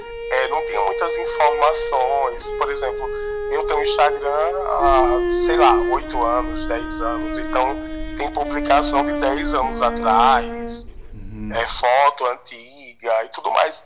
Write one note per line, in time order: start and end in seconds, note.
0.00 2.40 A#4
2.41 4.79 G#4
4.79 5.99 F4
6.00 8.40 D#4
8.41 9.61 D4
9.62 10.82 A#3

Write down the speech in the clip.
É, não tinha muitas informações. Por exemplo, eu tenho Instagram há, sei lá, 8 anos, 10 anos. Então, tem publicação de 10 anos atrás, Uhum. é, foto antiga e tudo mais.